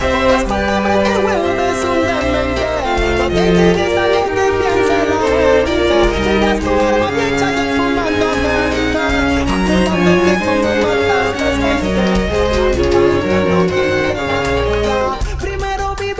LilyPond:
<<
  \new Staff \with { instrumentName = "violin" } { \time 4/4 \tempo 4 = 127 e''4 d''2 e''4~ | e''2 f''4 dis''4 | d''4 ais'2 c''4 | d''4 dis''4 c''4 f''4~ |
f''4 gis''4. fis''8 f''4 | ais''4 gis''4. fis''8 f''4 | fis''8 f''8 dis''2 cis''4~ | cis''4 fis''4 f''4 dis''4 | }
  \new Staff \with { instrumentName = "violin" } { \time 4/4 c''4 b'2 c''4~ | c''2. a'4 | ais'4 g'2 a'4 | ais'2 gis'2~ |
gis'1 | ais'8 c''8 cis''4 c''4 cis''4~ | cis''2 c''4 gis'4 | ais'4 c''4 cis''4. c''8 | }
  \new Staff \with { instrumentName = "viola" } { \time 4/4 g'1~ | g'2 f'2~ | f'4 dis'2. | f'4 dis'2 cis'4~ |
cis'4 dis'8 cis'8 dis'4 cis'4~ | cis'8 dis'8 f'4 dis'8 gis'4. | cis'4 ais'4 gis'8 fis'8 f'4 | fis'2 gis'4.~ gis'16 fis'16 | }
  \new Staff \with { instrumentName = "cello" } { \time 4/4 c'4 g2 c'4~ | c'4. ais8 a4 f4 | ais4 dis'4 d'4 c'4 | ais8 gis8 g4 gis4 cis4 |
cis'4 c'2 cis'4 | fis4 f8 fis8 gis4 cis'8 c'8 | ais8 gis8 fis4 gis4 cis4 | fis8 f8 dis4 cis4 gis4 | }
>>